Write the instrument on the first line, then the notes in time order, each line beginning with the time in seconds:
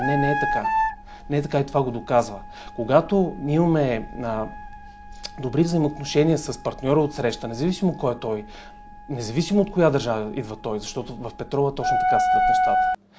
flute
0.00 G#5
0.63 A5
0.90 G#5
11.79 F#5